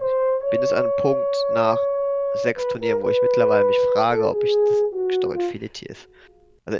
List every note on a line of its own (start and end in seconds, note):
0.00 0.41 C5
0.41 2.55 C#5
2.55 2.77 B4
2.81 3.00 A#4
3.00 4.07 B4
4.09 4.30 A4
4.30 4.91 G#4
4.91 5.34 F#4
5.34 5.55 F4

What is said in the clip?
Und ich bin jetzt an einem Punkt nach sechs Turnieren, wo ich mittlerweile mich frage, ob ich das doch Infinity ist. Also